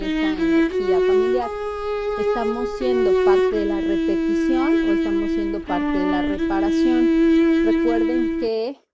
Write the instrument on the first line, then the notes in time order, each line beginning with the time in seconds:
viola
0.01 D#4
0.38 E4
0.70 F#4
1.41 G#4
2.81 F#4
3.52 E4
5.67 D4
6.37 E4